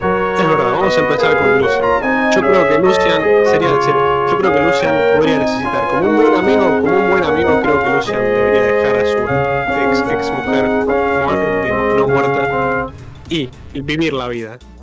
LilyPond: <<
  \new Staff \with { instrumentName = "trumpet" } { \time 4/4 \tempo 4 = 149 cis''2 dis''4 f''4 | fis''8 ais''8 gis''4 e''4 dis''4~ | dis''4 cis''2 f''4 | g''4 gis''2 fis''4~ |
fis''4 f''4 fis''4 f''4 | dis''2. f''4~ | f''4 fis''2 f''4 | dis''2 f''2 | }
  \new Staff \with { instrumentName = "horn" } { \time 4/4 ais'2 b'2 | cis''4 dis''4 cis''2 | c''4 gis'2 cis''4~ | cis''4 dis''4 cis''8 b'8 ais'4 |
gis'2 ais'4 gis'8 ais'8 | c''2. cis''4 | gis'4 ais'4 gis'2 | ais'4 gis'2. | }
  \new Staff \with { instrumentName = "trombone" } { \time 4/4 fis'2. gis'4 | fis'8 f'8 dis'4 gis'4 a'4 | gis'8 fis'8 f'2 gis'4 | ais'4 dis'4 f'4 fis'8 f'8 |
dis'4 cis'4. dis'8 f'8 fis'8 | gis'1 | cis'2 dis'4 cis'4~ | cis'4 c'4 cis'4 c'4 | }
  \new Staff \with { instrumentName = "tuba" } { \time 4/4 fis2 b4 ais8 gis8 | ais4 c'4 cis'4 fis4 | gis4 cis2 cis'4 | ais4 c'4 cis'4 dis'4 |
c'4 cis'4 ais8 c'8 cis'4 | gis2. cis4 | cis'8 c'8 ais4 c'4 cis'4 | fis4 gis4 cis2 | }
>>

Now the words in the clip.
Es verdad, vamos a empezar con Lucian. Yo creo que Lucian sería. se- yo creo que Lucian podría necesitar. Como un buen amigo, como un buen amigo, creo que Lucian debería dejar a su ex, ex mujer, eh, digamos, no muerta, y vivir la vida.